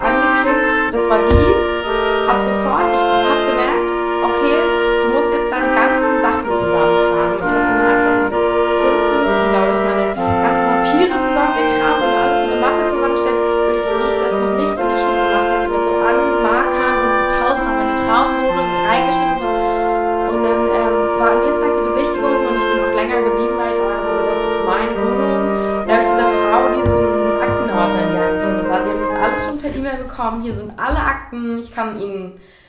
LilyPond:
<<
  \new Staff \with { instrumentName = "flute" } { \time 4/4 \tempo 4 = 65 c''4 d''4 dis''4 f''8 dis''8 | d''2 c''4 d''4 | ais'4 d''4 e''4 f''4 | g''4 f''8 dis''8 d''4. dis''8 |
f''4 d''4 g''2 | a''8 g''8 f''4 d''2 | c''4 d''2 dis''4 | f''8 dis''8 d''4 dis''4 c''4 | }
  \new Staff \with { instrumentName = "oboe" } { \time 4/4 g'8 a'8 ais'2 c''4 | ais'2 g'8 a'8 ais'4 | f'4 ais'2 a'4 | c''2 ais'2 |
c''4 ais'4 d''4 c''4~ | c''2 ais'2 | c''4 ais'2. | c''4 ais'2~ ais'8 gis'8 | }
  \new Staff \with { instrumentName = "clarinet" } { \time 4/4 dis'4 f'4 g'4 f'4~ | f'2 dis'4 f'4 | d'4 f'4 g'4 c'4 | dis'4 f'2 g'4 |
f'2. e'4 | f'8 e'8 f'2.~ | f'2. g'4 | f'2 dis'2 | }
  \new Staff \with { instrumentName = "bassoon" } { \time 4/4 c'4 ais4 a8 g8 a4 | ais2 c'4 ais4 | ais,4 ais8 a8 g4 f4 | c'8 ais8 a4 ais4 a8 g8 |
a4 ais4 b4 c'4 | f4 a4 ais2 | a4 ais4 a4 g4 | a4 ais8 gis8 g8 dis16 g16 gis4 | }
>>